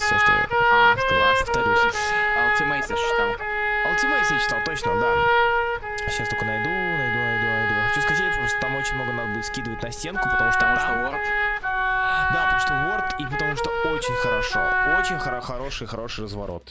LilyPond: \new Staff \with { instrumentName = "oboe" } { \time 4/4 \tempo 4 = 124 gis'4 ais'4 c''4 ais'4 | gis'2 ais'4 gis'4~ | gis'2 ais'2 | gis'1~ |
gis'1~ | gis'4 fis'2 gis'4 | fis'2.~ fis'8 gis'8 | ais'4 b'4 fis'2 | }